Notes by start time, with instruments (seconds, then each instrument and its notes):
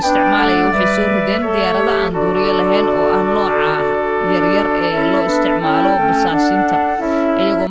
0.00 bassoon B3, clarinet D4, oboe D5, flute G5
0.37 bassoon A3, flute F#5
0.71 bassoon G3, clarinet B4, flute E5
1.40 bassoon A3, clarinet A4, oboe C#5
1.77 clarinet G4
2.10 bassoon D3, clarinet F#4, oboe A4, flute D5
4.23 bassoon D4
4.90 bassoon C#4, clarinet E4, flute E5
5.24 bassoon B3, clarinet D4
5.60 bassoon C#4, clarinet E4, flute G5
5.95 bassoon A3, clarinet C#4
6.28 bassoon D4, clarinet D4, flute F#5
6.97 bassoon C#4, clarinet E4, flute E5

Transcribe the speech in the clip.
isticmaalaya waxay soo rideen diyaarado aan duuriyo lahayn oo ah nooca yaryar ee loo isticmaalo basaasiinta iyagoo